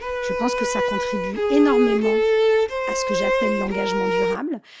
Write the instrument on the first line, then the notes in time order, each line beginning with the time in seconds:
violin
0.00 B4
1.36 G#4
2.01 A4
2.68 C5
3.71 A#4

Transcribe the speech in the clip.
Je pense que ça contribue énormément à ce que j'appelle l'engagement durable.